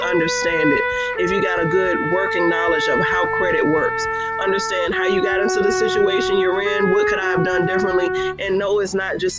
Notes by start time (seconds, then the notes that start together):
0.00 B4
1.16 A4
4.91 F#4
6.64 G#4
7.22 F#4